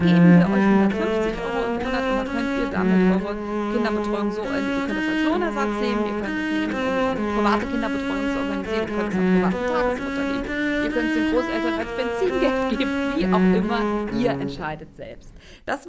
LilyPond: \new Staff \with { instrumentName = "cello" } { \time 4/4 \tempo 4 = 132 f4 g4 a4 ais4 | c'4 cis'4 fis4 gis4~ | gis4.~ gis16 cis'4 dis'4 gis16~ | gis4.~ gis16 dis'4 c'4 gis16~ |
gis8. cis'2~ cis'16 a8 gis8 | fis4 b4 cis'4 d'4 | dis'4 e'4 ais4 c'4 | cis'4 fis4 gis4 cis4 | }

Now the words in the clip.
geben wir euch 150 Euro im Monat und dann könnt ihr damit eure Kinderbetreuung so, ihr könnt das als Lohnersatz nehmen, ihr könnt das nehmen, um, um private Kinderbetreuung zu organisieren, ihr könnt es einer privaten Tagesmutter geben, ihr könnt es den Großeltern als Benzingeld geben, wie auch immer, ihr entscheidet selbst. Das